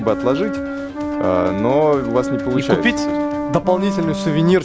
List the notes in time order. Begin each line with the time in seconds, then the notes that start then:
0.00 C#4
0.93 D4
1.84 C#4
2.73 D4
3.62 G3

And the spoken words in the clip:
бы отложить но у вас не получается. И купить дополнительный сувенир